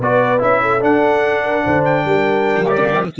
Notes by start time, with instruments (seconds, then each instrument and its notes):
0.00 tuba B3, trombone F#4, horn B4, trumpet D5
0.38 tuba C#4, trombone E4, trumpet E5
0.61 horn A4
0.80 trombone D4, tuba D4, trumpet F#5
1.43 horn A#4
1.64 tuba D3, horn C5
1.84 trumpet G5
2.04 tuba G3, horn A#4
2.67 trombone G4, trumpet D5